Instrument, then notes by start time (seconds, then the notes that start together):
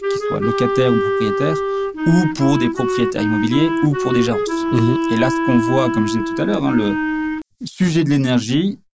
clarinet
0.00 G4
0.19 G#4
0.39 G4
1.94 D#4
2.37 E4
2.73 F#4
3.13 D#4
3.49 E4
3.90 F#4
4.29 G#4
4.47 E4
6.63 D#4